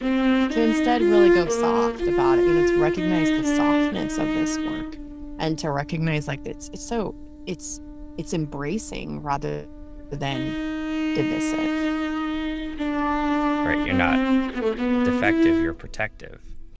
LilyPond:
\new Staff \with { instrumentName = "viola" } { \time 4/4 \tempo 4 = 122 c'4 dis'4 f'4 ais4 | f'2 dis'4 d'4 | dis'2 d'2~ | d'1~ |
d'1~ | d'4 dis'2.~ | dis'2 d'2~ | d'16 c'4~ c'16 b16 a16 b4 e'4 | }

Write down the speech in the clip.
to instead really go soft about it you know to recognize the softness of this work and to recognize like it's it's so it's it's embracing rather than divisive. Right. You're not defective, you're protective.